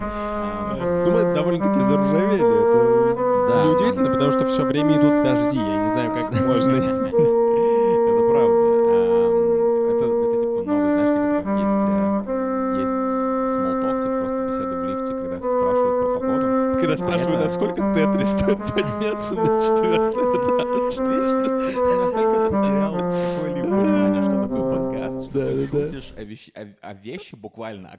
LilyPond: \new Staff \with { instrumentName = "bassoon" } { \time 4/4 \tempo 4 = 76 gis4 f4 g4 ais4 | b4 c'4 d'4 dis'4 | c'4 ais2.~ | ais4. d'4 g4 c'8~ |
c'2.~ c'8 b8~ | b8 c'4 f4 g4 gis8~ | gis8 a4 b4 c'4 b8 | a8 g8 f4 g4 c4 | }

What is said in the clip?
Эм, Ну, мы довольно-таки заржавели. Это Да, неудивительно, нам- потому что все время идут дожди. Я не знаю, как можно. Это правда. Ам, Это, это типа новый, знаешь, как, типа как есть, э, есть small talk, типа просто беседа в лифте, когда спрашивают про погоду. Когда спрашивают, это- а сколько тетри стоит подняться на четвертый этаж? Видишь, ты, настолько потерял какое-либо понимание, что такое подкаст, что ты шутишь о, вещи, буквально, о